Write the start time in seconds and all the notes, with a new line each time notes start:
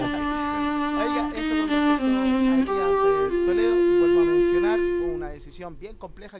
0.00 D4
1.36 D#4
1.68 D4
1.98 C4
2.66 G4
3.29 F4